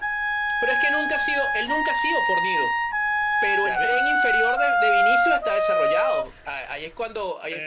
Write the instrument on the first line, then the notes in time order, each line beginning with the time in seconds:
clarinet
0.00 G#5
1.67 A#5
2.91 G#5
3.75 F#5
4.55 F5
5.41 D#5